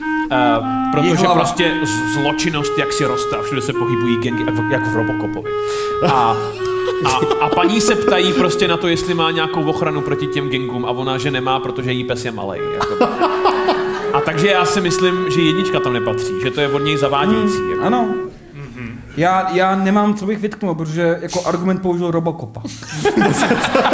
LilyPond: \new Staff \with { instrumentName = "clarinet" } { \time 4/4 \tempo 4 = 105 dis'8 d'8 c'4 ais8. dis'4~ dis'16~ | dis'8 gis'2 f'4 dis'8~ | dis'4. gis'2 fis'8~ | fis'8 a'4 gis'2 fis'8~ |
fis'1~ | fis'2 gis'4 fis'4~ | fis'8 gis'16 a'16 gis'4 fis'2~ | fis'4 gis'4 fis'2 | }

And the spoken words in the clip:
Uh, protože Jihlava. prostě zločinnost jak si roste a všude se pohybují gengy, jak v- jak v Robocopovi. A, a, a paní se ptají prostě na to, jestli má nějakou ochranu proti těm gengům a ona, že nemá, protože jí pes je malej. Jako. A takže já si myslím, že jednička tam nepatří, že to je od něj zavádějící. Jako. Ano. Já, já nemám, co bych vytknul, protože jako argument použil Robocopa.